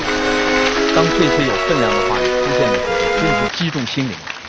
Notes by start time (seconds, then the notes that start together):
0.00 C4 D#4 G#4 F#5
0.73 C#4 E4 E5
1.06 B3
1.42 A#3 F#4 C#5
2.10 B3 B4 D#5
2.79 A#3 G#4
2.86 F5
3.16 G#3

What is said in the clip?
当这些有分量的话语出现的时候，真是击中心灵。